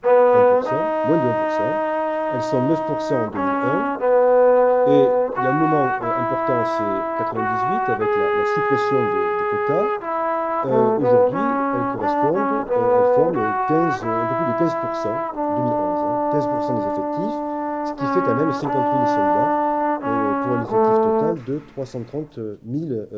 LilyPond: \new Staff \with { instrumentName = "trombone" } { \time 4/4 \tempo 4 = 90 b4 dis'2.~ | dis'4 cis'4 b2 | fis'4 e'2 fis'4 | gis'2. e'4 |
a8 b8 cis'4 d'8 cis'8 b4 | fis'4 e'2 d'4~ | d'2. cis'4 | d'2 cis'4 a4 | }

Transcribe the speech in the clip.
1%, moins de 1%. Elles sont 9% en 2001. Et il y a un moment euh, important, c'est 98, avec la, suppression des, quotas. Euh, aujourd'hui, elles correspondent, euh, elles forment 15, un peu plus de 15%, 2011, 15% des effectifs, ce qui fait quand même 50 000 soldats pour un effectif total de 330 000